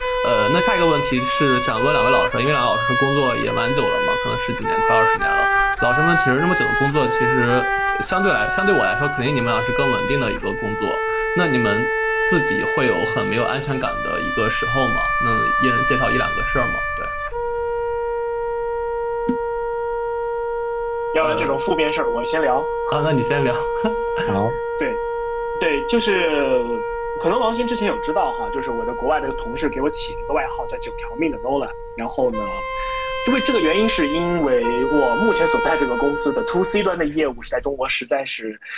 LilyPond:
\new Staff \with { instrumentName = "oboe" } { \time 4/4 \tempo 4 = 52 b'4 cis''8 b'8 cis''4 b'4 | a'8 g'8 fis'8 gis'8 a'8 g'8 fis'4 | b'4 a'2. | d''2. ais'4~ |
ais'1~ | ais'1~ | ais'1 | c''2 ais'2 | }